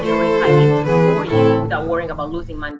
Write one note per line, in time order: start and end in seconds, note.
0.00 0.42 A3
0.00 0.42 E4
0.00 0.85 A4
0.00 0.83 C5
0.42 0.86 D3
0.42 0.63 F4
0.66 0.86 D4
0.83 1.28 E3
0.83 1.04 B3
0.83 1.27 G#4
0.83 1.24 B4
1.04 1.14 C4
1.15 1.25 D4
1.29 1.71 A2
1.29 1.71 C4
1.29 1.71 E4
1.29 1.70 A4